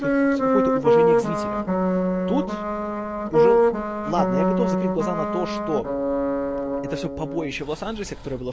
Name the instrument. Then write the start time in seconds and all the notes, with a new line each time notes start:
bassoon
0.00 C#4
0.38 C4
0.83 A#3
1.22 G#3
1.66 F#3
2.46 G#3
3.32 A#3
3.71 G#3
4.16 F#3
4.97 G#3
5.83 C#3